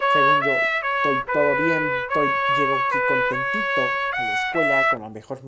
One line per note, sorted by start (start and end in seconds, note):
0.00 0.41 C#5
0.41 0.82 E5
0.82 1.23 C#5
1.27 2.09 B4
2.09 2.91 C#5
2.91 3.32 B4
3.32 4.12 C#5
4.12 4.53 F#5
4.54 4.96 E5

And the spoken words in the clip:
según yo estoy todo bien, estoy, llego aquí contentito a la escuela con la mejor